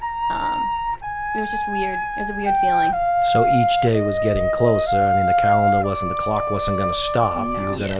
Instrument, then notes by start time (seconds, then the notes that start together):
flute
0.00 A#5
1.01 G#5
2.45 G5
2.92 F5
3.90 D#5
4.86 F5
5.83 D5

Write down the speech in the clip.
Um, it was just weird. It was a weird feeling. So each day was getting closer. I mean, the calendar wasn't, the clock wasn't going to stop. You were going to Yeah.